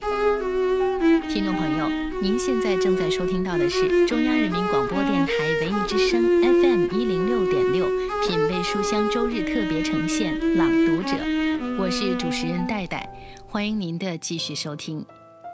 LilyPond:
\new Staff \with { instrumentName = "viola" } { \time 4/4 \tempo 4 = 150 gis'4 fis'4. e'8 dis'4~ | dis'4~ dis'16 fis'2~ fis'8.~ | fis'8. f'8 fis'8 f'8 dis'4 gis'8.~ | gis'16 cis'4 ais'4 gis'8 fis'8 f'8.~ |
f'4~ f'16 fis'2~ fis'8.~ | fis'16 gis'8 a'8 gis'2 dis'8.~ | dis'2 e'4. cis'8 | dis'4 b2. | }